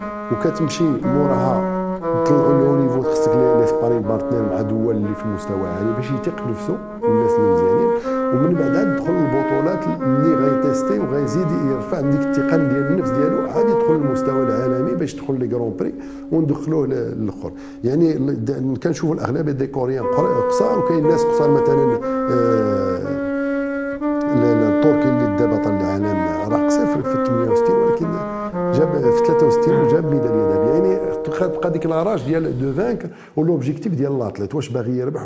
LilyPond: \new Staff \with { instrumentName = "bassoon" } { \time 4/4 \tempo 4 = 60 gis4 fis4 e4 dis4 | cis4 gis2 ais4 | c'8 cis'8 dis'4 c'4 gis4 | cis'4 c'8 ais8 c'4 cis'4~ |
cis'1 | b4 ais4 c'4 cis'4 | d'2 dis'8 d'8 c'8 ais8 | gis8 f8 ais4 dis2 | }